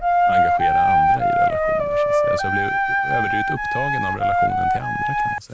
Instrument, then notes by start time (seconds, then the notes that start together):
flute
0.00 F5
0.58 G5
1.19 F5
1.49 D#5
1.79 D5
2.37 G5
3.55 G#5
4.19 F5
4.48 F#5
4.80 G#5